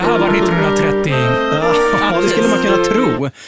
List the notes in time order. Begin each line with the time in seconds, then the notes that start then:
0.00 A#3 D4 F4 A#4
0.26 A3
0.55 G3 G4
1.04 A3 C4 C5 D#5
1.59 A#3 D4 A#4 D5
1.85 D#4
2.13 F3 F4 C5
2.40 C4
2.66 F4 A4
2.93 D#4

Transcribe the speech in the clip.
här var 1930? Ja, ja, det skulle man kunna tro.